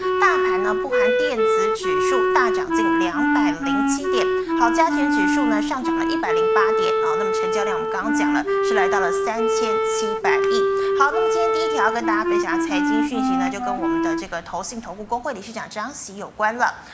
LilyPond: \new Staff \with { instrumentName = "clarinet" } { \time 4/4 \tempo 4 = 135 fis'2 b'4 a'4 | fis'2 e'4 d'4 | cis'4 fis'4 e'4 d'4~ | d'4 e'4 a'2~ |
a'2 d'4 g'4~ | g'4 a'2 g'4~ | g'4 a'2 e'8 f'8 | e'8 d'4 c'4 b8 e'4 | }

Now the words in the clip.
大盘呢不含电子指数大涨近两百零七点。好，加权指数呢上涨了一百零八点啊、那么成交量我们刚刚讲了，是来到了三千七百亿。好，那么今天第一条要跟大家分享的财经讯息呢，就跟我们的这个投信投顾公会理事长张喜有关了。